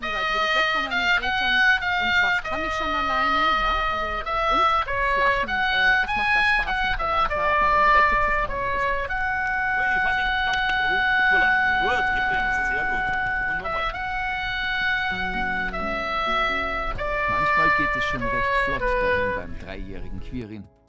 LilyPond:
\new Staff \with { instrumentName = "oboe" } { \time 4/4 \tempo 4 = 99 dis''4. f''8 fis''4 f''4 | dis''2. e''4 | cis''4 fis''4 gis''4 fis''8 e''8 | d''2 cis''4 fis''4~ |
fis''1~ | fis''2~ fis''8 e''8 fis''4~ | fis''2 e''2 | d''2 cis''4 b'4 | }